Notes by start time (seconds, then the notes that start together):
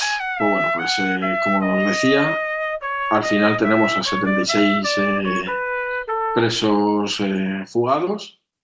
0.00 G#5
0.20 F#5
0.39 E5
0.78 F#5
1.21 E5
1.61 D#5
2.81 C#5
3.22 D#5
3.63 E5
4.05 C#5
4.25 D5
4.48 E5
4.83 D5
5.24 C#5
5.47 B4
6.07 A4